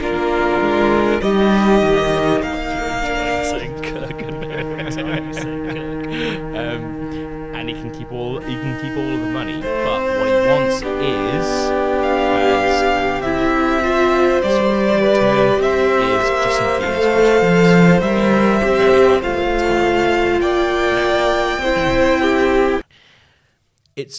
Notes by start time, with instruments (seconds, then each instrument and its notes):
0.00 cello A#3, viola D4, violin F4 A#4
0.60 cello G#3
1.21 cello G3, viola D#4, violin G4 D#5
1.81 cello D#3
2.40 cello A#3, violin A#4 F5
3.02 viola D4
3.60 cello D#3, viola D#4, violin G5
8.41 cello D#4
9.61 cello A3, violin C5
9.92 cello C4
10.81 cello B3, viola D4, violin G4
12.02 violin F5
13.20 cello C4, viola E4, violin E5
13.83 viola F4, violin C5
14.42 cello G3, viola G4, violin D5
15.00 violin B4
15.58 cello C4, violin E5
15.64 violin C5
16.21 cello A#3
16.80 cello A3, viola A4, violin F5
17.41 cello F3
18.00 cello G3, viola A#4, violin E5
18.60 cello C4, viola G4
19.21 cello A3, viola F4, violin F5
20.40 cello A#3, violin D5 G5
21.57 cello C4, viola E4, violin C5
22.21 violin G4